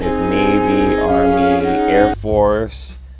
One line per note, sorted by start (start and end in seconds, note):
0.00 1.08 C4
0.00 1.07 D#4
0.00 2.14 G#4
0.00 1.07 G#5
1.07 1.61 C#4
1.07 2.14 C#4
1.07 1.61 F5
1.62 2.14 D#4
1.62 2.14 F#5